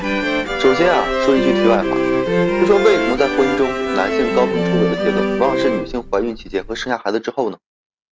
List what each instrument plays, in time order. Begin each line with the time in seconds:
0.00 cello G3, viola D4, violin B4 G5
0.21 cello A3, violin C5
0.45 cello B3, viola G4, violin D5 F5
0.89 cello C4, violin E5
1.10 violin C5
1.33 cello G3, viola F4, violin D5
1.56 violin B4
1.80 cello C3, viola E4, violin G4 C5
2.26 cello F3, viola F4, violin A4
2.47 cello G3, violin A#4
2.69 cello A3, violin C5 F5
2.95 viola E4
3.15 cello B3, viola D4, violin G4 G5
3.36 violin F5
3.61 cello C4, viola C4, violin E5
3.84 cello B3
4.04 cello A3, violin A4
4.30 cello G3
4.52 cello F3, violin D5
4.95 cello G3, viola B3, violin G4
5.41 cello C3, viola E4, violin C5